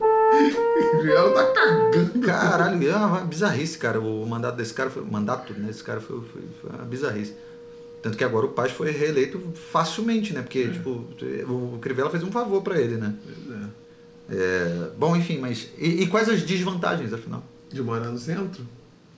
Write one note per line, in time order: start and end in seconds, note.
0.00 0.53 A4
0.53 1.06 A#4
1.07 1.58 C5
1.58 2.10 A4
2.10 18.94 A#4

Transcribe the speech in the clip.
o Crivella tá cagando. Caralho, é uma bizarrice, cara. O mandato desse cara foi... Mandato, né? Esse cara foi, foi, foi uma bizarrice. Tanto que agora o Paz foi reeleito facilmente, né? Porque, é. tipo, o Crivella fez um favor para ele, né? Pois é. é. Bom, enfim, mas. E, e, quais as desvantagens, afinal? De morar no centro?